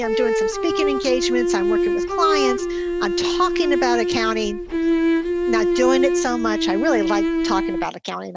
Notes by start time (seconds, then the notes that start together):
0.02 A4
0.51 G4
1.05 F4
2.08 G4
2.57 F4
4.71 E4
5.23 F4
6.28 E4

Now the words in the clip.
I'm doing some speaking engagements. I'm working with clients. I'm talking about accounting, not doing it so much. I really like talking about accounting.